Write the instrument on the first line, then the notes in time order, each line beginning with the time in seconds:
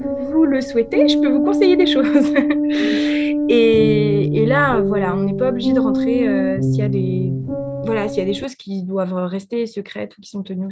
tuba
0.00 C#4
0.92 D4
3.73 D3
4.71 G3
5.62 C4
6.55 C3
7.47 C#4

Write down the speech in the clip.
vous le souhaitez, je peux vous conseiller des choses. et, là, voilà, on n'est pas obligé de rentrer euh, s'il y a des voilà, s'il y a des choses qui doivent rester secrètes ou qui sont tenues au